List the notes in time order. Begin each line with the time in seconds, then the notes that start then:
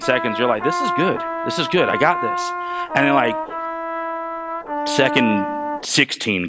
0.01 E4
0.60 F4
1.15 E4
1.76 F4
2.89 D#4
3.49 E4
4.65 D4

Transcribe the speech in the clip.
seconds, you're like, this is good. This is good. I got this. And then like second 16